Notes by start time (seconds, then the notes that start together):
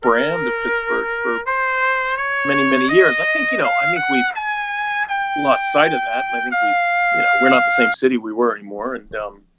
0.02 A#4
1.46 C5
2.17 C#5
2.88 D#5
3.63 F5
3.96 F#5
4.35 G#5
5.08 G5
6.51 F5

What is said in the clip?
brand of Pittsburgh for many many years. I think you know I think we've lost sight of that, and I think we've you know we're not the same city we were anymore, and um,